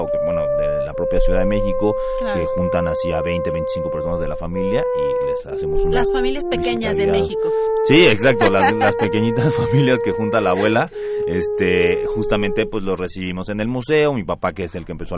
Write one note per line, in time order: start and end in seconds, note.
0.00 0.91 D5
0.92 4.52 C5
4.52 5.43 B4
5.47 6.36 G4
6.36 6.81 F4
6.83 7.29 G4
7.29 8.17 A4
8.17 10.90 A#4
10.91 12.73 G#4